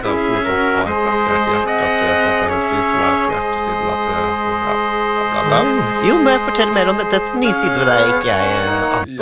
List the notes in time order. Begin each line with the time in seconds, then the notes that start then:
0.00 C#4 E4 G#4 E5
0.43 F#4 A#4
0.85 G#3 G#4 C5 D#5
1.63 C4 D#5 F#5
2.48 C#4 C#5 E5
3.27 G#3 C5 D#5
7.42 C#4 C#5 F5
7.81 B3
8.21 A#3 C#4 F#5
8.63 D#4